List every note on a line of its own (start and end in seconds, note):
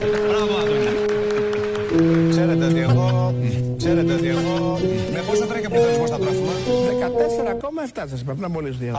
0.00 1.89 G#3
1.90 2.86 E3
2.86 3.81 B2
3.82 4.77 E3
4.79 5.27 F#3
5.27 5.71 G#3
5.71 6.17 A#3
6.17 6.65 F#3
6.65 7.13 B3
7.13 7.61 A#3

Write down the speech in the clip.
Μπράβο, Άδωνη. Ξέρετε ότι εγώ. Ξέρετε ότι εγώ. Με πόσο τρέχει ο πληθωρισμός στα τρόφιμα; 14,7 σας πρέπει να μόλι δύο.